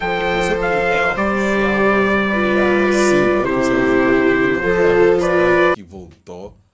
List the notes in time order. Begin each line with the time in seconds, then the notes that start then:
0.00 F3 A4 C5 G5
0.61 F5
1.16 G3 G4 D5
2.30 F4 B4
3.44 C3 E4 G4 C5
4.62 F3 F4 A4
5.20 B4 D5